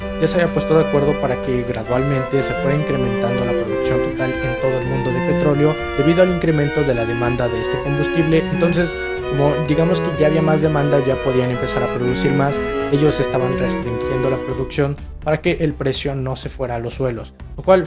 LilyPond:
<<
  \new Staff \with { instrumentName = "violin" } { \time 4/4 \tempo 4 = 130 d''1 | e''4 f''8. e''16 d''2 | c''4 g''4 a''2 | f''2 fis''4 gis''4 |
ais''4 gis''4 ais''8 gis''8 fis''4 | dis''4 cis''2 dis''4~ | dis''4 e''4 fis''4 e''4 | dis''4 cis''4 b'2 | }
  \new Staff \with { instrumentName = "violin" } { \time 4/4 b'1 | c''2. b'4 | g'4 c''4. ais'8 c''4 | d''2 ais'4 cis''4~ |
cis''1 | b'2 ais'4 b'4~ | b'2 ais'4 gis'4 | fis'8 b'4 ais'8 fis'2 | }
  \new Staff \with { instrumentName = "viola" } { \time 4/4 g'1~ | g'4 f'8 a'8 g'4. f'8 | e'2 f'2~ | f'2 dis'4 f'4 |
fis'4 f'4 fis'8 f'8 fis'4~ | fis'4 gis'4 fis'2~ | fis'4 gis'4 cis'4 b8 cis'8 | dis'16 e'16 fis'4 e'8 dis'2 | }
  \new Staff \with { instrumentName = "cello" } { \time 4/4 g1 | c'8 b8 a8 f8 g2 | c4 c'8 ais8 a8 g8 f4 | ais2 dis'4 cis'4 |
ais8 b8 cis'4 fis4 ais4 | b4 e4 fis4 b4 | ais4 gis4 fis4 gis8 ais8 | b4 fis4 b,2 | }
>>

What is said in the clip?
ya se había puesto de acuerdo para que gradualmente se fuera incrementando la producción total en todo el mundo de petróleo debido al incremento de la demanda de este combustible. Entonces, como digamos que ya había más demanda, ya podían empezar a producir más, ellos estaban restringiendo la producción para que el precio no se fuera a los suelos, lo cual